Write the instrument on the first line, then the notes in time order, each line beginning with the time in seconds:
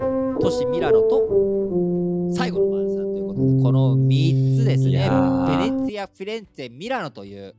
tuba
0.00 C4
0.41 B3
0.85 A3
1.29 G3
1.69 F3
2.54 G3
3.36 C3
5.08 C4